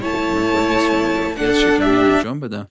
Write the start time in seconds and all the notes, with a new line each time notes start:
0.00 A3 E4 C#5 A5
1.36 D4 A4 F#5
1.81 G4 E5